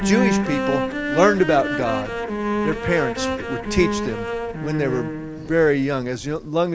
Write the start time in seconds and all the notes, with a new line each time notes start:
0.00 G3
0.44 C4
0.91 D4
1.37 D#4
1.60 D4
1.83 C4
2.05 A#3
2.27 G#3
2.73 A#3
3.16 C4
3.40 A#3
3.65 G#3
4.09 A#3
4.54 D#3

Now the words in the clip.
Jewish people learned about God. Their parents would teach them when they were very young, as young